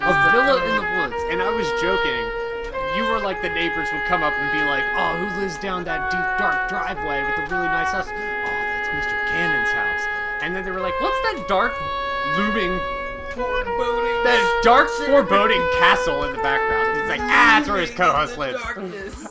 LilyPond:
\new Staff \with { instrumentName = "oboe" } { \time 4/4 \tempo 4 = 110 g'4 c''8 gis'8 ais'2~ | ais'4 c''4 gis'2~ | gis'2~ gis'8. fis'4~ fis'16~ | fis'8. gis'4 fis'4 gis'4~ gis'16~ |
gis'2.~ gis'8. c''16~ | c''8. cis''2.~ cis''16~ | cis''8 b'8 ais'2. | b'2 a'4. gis'8 | }